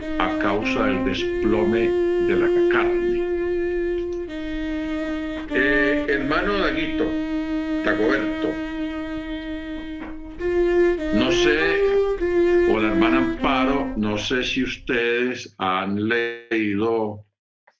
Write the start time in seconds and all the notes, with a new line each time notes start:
0.00 D#4
0.59 C4
1.18 F4
4.27 D#4
5.49 D4
6.07 D#4
10.39 F4
10.98 D#4
11.27 F4
11.58 G4
12.19 F4
12.77 E4
13.37 C4